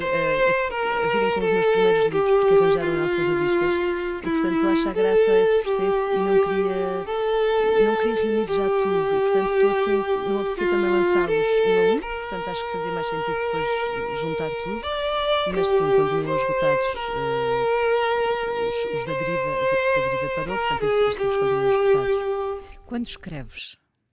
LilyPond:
\new Staff \with { instrumentName = "violin" } { \time 4/4 \tempo 4 = 85 c''4 ais'4 a'4 g'4 | f'2 e'4 a'4 | g'2 a'2 | g'2. f'4 |
a'4 ais'2.~ | ais'4 d''4 g'4 c''4 | ais'2. c''4~ | c''4 ais'8 gis'8 g'2 | }